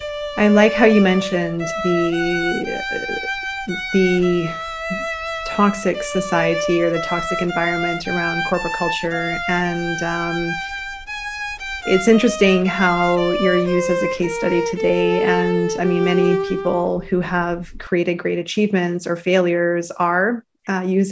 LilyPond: \new Staff \with { instrumentName = "violin" } { \time 4/4 \tempo 4 = 114 d''2. e''4 | fis''4 g''2 fis''4 | e''2.~ e''16 d''8.~ | d''4~ d''16 e''4 f''4 g''8.~ |
g''16 a''4 f''4 g''4.~ g''16~ | g''4 gis''4 g''8 f''8 dis''4 | f''4 d''4 c''4 ais'4 | a'2 g'2 | }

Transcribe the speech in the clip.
I like how you mentioned the the toxic society or the toxic environment around corporate culture. And um, it's interesting how you're used as a case study today. And i mean many people who have created great achievements or failures are uh, used